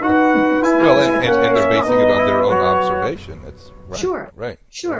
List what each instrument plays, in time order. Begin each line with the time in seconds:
0.00 tuba D#4, trombone F#4, horn B4, trumpet F#5
0.61 tuba E4, trombone E4, trumpet G#5
1.23 tuba A#3, trombone C#4, horn C#5, trumpet F#5
1.54 trumpet E5
1.83 tuba B3, trombone D#4, horn B4, trumpet D#5
2.16 trombone E4
2.48 tuba F#3, trombone F#4, trumpet C#5